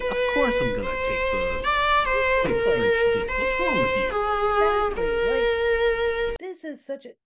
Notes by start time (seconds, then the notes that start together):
0.00 B4
0.82 C5
1.64 D5
2.05 C5
2.48 A#4
3.28 C5
4.10 G#4
4.96 A#4